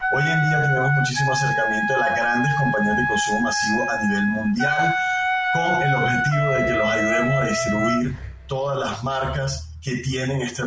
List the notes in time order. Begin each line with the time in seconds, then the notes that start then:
0.00 F#5
1.13 G#5
4.58 F#5
6.31 E5